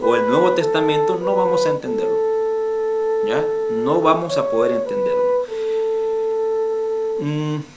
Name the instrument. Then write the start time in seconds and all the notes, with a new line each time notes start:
horn
0.00 B4
0.59 A4
1.20 B4
1.85 A4
4.26 C#5
4.85 B4
5.48 A4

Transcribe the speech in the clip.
o el Nuevo Testamento, no vamos a entenderlo. ¿Ya? No vamos a poder entenderlo. Mm,